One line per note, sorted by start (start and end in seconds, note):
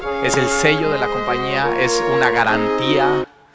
0.00 0.84 C#3
0.00 1.23 G#4
0.00 0.81 C#5
0.00 0.81 F5
0.81 1.62 G#3
0.81 1.62 C5
0.81 1.62 D#5
1.23 1.60 F#4
1.60 2.43 A#3
1.60 2.41 F4
1.60 2.43 A#4
1.60 2.43 C#5
2.43 3.24 C4
2.43 3.24 D#4
2.43 2.83 G#4
2.43 3.24 D#5
2.83 3.23 F#4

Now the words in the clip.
es el sello de la compañía, es una garantía,